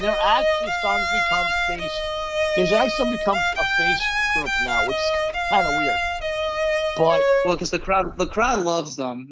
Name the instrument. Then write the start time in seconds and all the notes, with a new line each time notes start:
violin
0.00 D#5
0.66 F5
1.78 D#5
3.32 F5
3.55 G5
3.99 G#5
4.46 G5
4.68 F5
4.88 D#5
5.33 F5
6.20 D#5
7.09 C#5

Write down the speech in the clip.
They're actually starting to become face. There's actually become a face group now, which is kind of weird. But well, because the crowd, the crowd loves them.